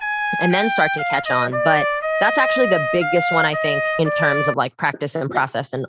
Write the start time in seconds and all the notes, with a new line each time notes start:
0.00 G#5
0.50 G5
0.98 F5
1.24 D#5
1.51 D5
2.01 D#5
3.00 F5
3.52 D#5
4.04 D5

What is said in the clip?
and then start to catch on. But that's actually the biggest one, I think, in terms of like practice and process and